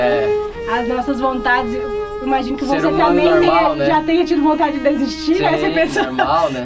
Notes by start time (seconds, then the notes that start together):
0.00 G#4
0.53 A#4
1.00 G#4
2.76 G4
3.05 F4
3.52 D#4